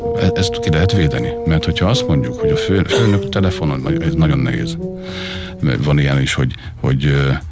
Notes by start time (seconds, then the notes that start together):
0.00 A#3
1.92 B3
2.37 A3
2.88 G3
3.33 F#3
3.84 E3
4.77 F#3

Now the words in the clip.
e- ezt ki lehet védeni. Mert hogyha azt mondjuk, hogy a fő, főnök telefonon, ez nagyon nehéz. Van ilyen is, hogy, hogy ö,